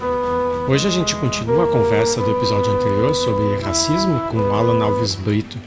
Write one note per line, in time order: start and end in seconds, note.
0.00 0.70 B3
0.72 1.44 G#3
1.46 2.16 A#3
2.16 3.60 B3
3.60 4.33 E4
4.34 5.06 B3